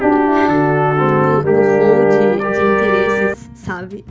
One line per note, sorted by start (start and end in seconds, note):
0.00 0.96 D4
0.00 0.48 D4
0.00 0.27 F#4
0.00 0.47 G4
0.27 0.48 E4
0.47 1.42 D3
0.47 1.43 F#4
0.47 1.43 A4
0.98 1.42 C4
1.42 3.33 G3
1.42 2.38 A#3
1.42 2.40 D4
1.42 2.39 G4
2.39 3.34 G4
2.39 3.34 A#4
2.39 3.34 D5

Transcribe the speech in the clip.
no, no hall de, de interesses, sabe?